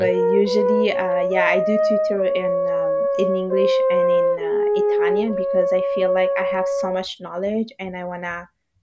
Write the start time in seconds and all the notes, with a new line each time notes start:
0.00 A#4
0.44 B4
0.88 C#5
1.30 D#5
2.17 C#5
3.49 C5
4.38 G#4
5.26 C#5